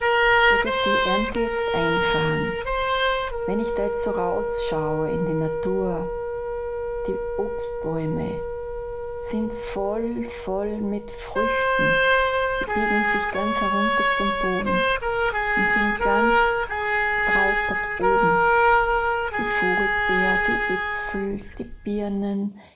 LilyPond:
\new Staff \with { instrumentName = "oboe" } { \time 4/4 \tempo 4 = 90 ais'4 c''4 ais'2 | c''4 ais'2.~ | ais'1~ | ais'1~ |
ais'4 c''2 gis'4 | cis''2 c''8 ais'8 gis'4 | ais'4 gis'2 ais'4~ | ais'4 gis'2. | }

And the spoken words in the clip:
ihr dürft die Ernte jetzt einfahren. Wenn ich da jetzt so rausschaue in die Natur, die Obstbäume sind voll, voll mit Früchten. Die biegen sich ganz herunter zum Boden und sind ganz traupert oben. Die Vogelbeer, die Äpfel, die Birnen,